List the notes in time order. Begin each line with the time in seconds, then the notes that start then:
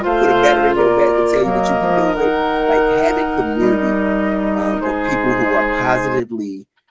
0.00 A3 F4 C5 F5
0.75 A#3 A#4 D5
1.41 F#3 A#3
1.47 D#5
1.80 F3
2.15 D#3 D#4 F#5
3.57 G3 D#5
4.80 G#3 G#4 C5